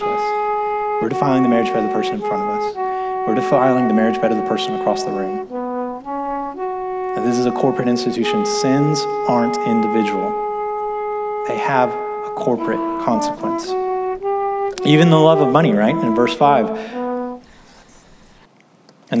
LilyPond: \new Staff \with { instrumentName = "saxophone" } { \time 4/4 \tempo 4 = 110 gis'2 fis'2 | gis'4 fis'2.~ | fis'2 b4 cis'4 | fis'2. gis'4~ |
gis'1~ | gis'2. e'4 | d'8 e'8 fis'4 g'4 fis'4 | g'8 g8 e'4 a4 b4 | }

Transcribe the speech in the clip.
to us. We're defiling the marriage bed of the person in front of us. We're defiling the marriage bed of the person across the room. Now, this is a corporate institution. Sins aren't individual, they have a corporate consequence. Even the love of money, right? In verse 5. And